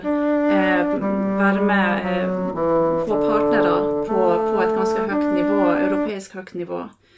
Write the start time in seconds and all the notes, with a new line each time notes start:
0.03 D4
1.00 G3
2.02 F#3
2.54 E3
3.08 D3
4.07 A3
5.09 D4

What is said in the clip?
Eh, være med, eh, få partnere på, på et ganske høyt nivå, europeisk høyt nivå,